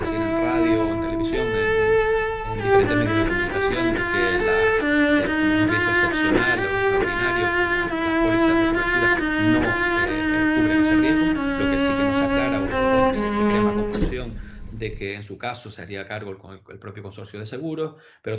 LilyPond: \new Staff \with { instrumentName = "cello" } { \time 4/4 \tempo 4 = 137 e'2. a'4~ | a'2 g'8 d'8 e'8 f'8 | g'8 e'8 f'4 a'4 d'4 | dis'4 f'4 dis'8 f'8 g'4 |
f'2 e'2 | f'4 dis'4 f'4 dis'4~ | dis'2 cis'2~ | cis'4 c'4 gis2 | }